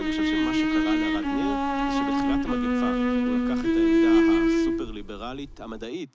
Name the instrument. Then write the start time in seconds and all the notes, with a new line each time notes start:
viola
0.00 D#4
1.23 C#4
2.47 B3
3.63 E4